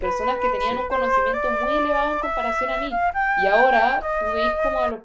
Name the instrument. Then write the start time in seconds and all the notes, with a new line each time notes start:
flute
0.02 B4
0.90 C5
1.33 D5
2.22 E5
2.90 F5
3.13 G5
4.01 D#5